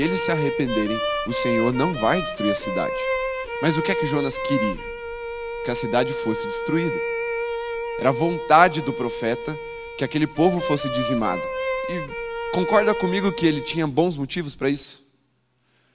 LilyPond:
\new Staff \with { instrumentName = "violin" } { \time 4/4 \tempo 4 = 139 ais'4. c''8 d''4 c''4 | ais'8 dis''4 d''8 c''2 | ais'2 c''4 ais'4~ | ais'1~ |
ais'1~ | ais'1 | d''8 c''8 d''4 c''2 | ais'1 | }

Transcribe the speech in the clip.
eles se arrependerem, o Senhor não vai destruir a cidade. Mas o que é que Jonas queria? Que a cidade fosse destruída. Era vontade do profeta que aquele povo fosse dizimado. E concorda comigo que ele tinha bons motivos para isso?